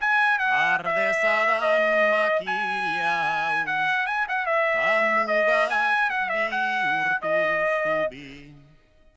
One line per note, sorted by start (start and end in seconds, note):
0.00 0.38 G#5
0.38 0.79 F#5
0.84 1.60 E5
1.60 2.42 D#5
2.46 3.66 G#5
3.66 4.06 F#5
4.06 4.26 G#5
4.28 4.46 F#5
4.46 5.27 E5
5.27 5.68 D#5
5.69 6.09 G#5
6.09 6.29 F#5
6.29 6.49 E5
6.51 7.21 F#5
7.21 8.13 D#5